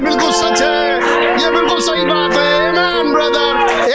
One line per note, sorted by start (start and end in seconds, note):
0.00 0.98 A3
0.00 3.87 F4
0.00 0.96 C5
0.00 0.99 F5
0.96 1.94 A#3
0.96 1.93 A#4
0.96 1.95 C#5
1.94 2.91 F3
1.94 2.92 A4
1.94 2.90 C5
2.90 3.87 A#3
2.90 3.87 A#4
2.90 3.87 C#5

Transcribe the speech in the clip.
बिल्कुल सच है। ये बिल्कुल सही बात है। एमैन ब्रदर